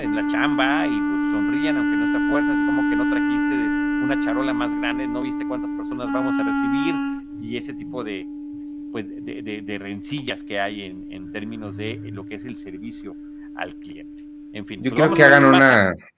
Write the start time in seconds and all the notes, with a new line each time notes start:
0.00 D4
6.01 C#4
7.21 D4
15.03 E4